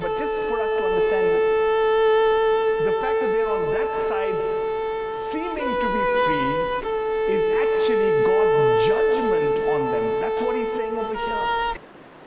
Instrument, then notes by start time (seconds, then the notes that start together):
violin
0.00 A4
5.58 B4
6.83 A4
11.13 A#4